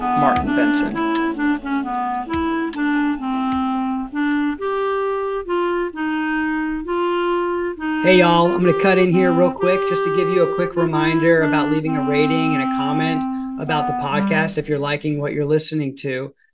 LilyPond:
\new Staff \with { instrumentName = "clarinet" } { \time 4/4 \tempo 4 = 132 b4 d'4 e'4 d'8 cis'8 | b4 e'4 d'4 c'4~ | c'4 d'4 g'2 | f'4 dis'2 f'4~ |
f'4 dis'4. f'8 g'4 | c'4 g'2~ g'8 f'8 | e'4 d'4 c'2~ | c'2 b4 g4 | }